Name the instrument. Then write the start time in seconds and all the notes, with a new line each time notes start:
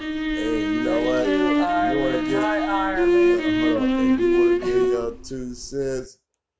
viola
0.00 D#4
1.24 D4
1.68 D#4
2.96 F4
3.38 D#4
3.76 C4
4.18 F4
4.60 F#4